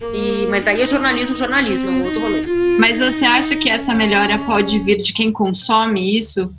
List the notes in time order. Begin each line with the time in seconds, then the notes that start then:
0.01 A#3
0.62 D#4
1.66 C4
2.04 D#4
2.46 F4
2.87 D#4
3.68 C#4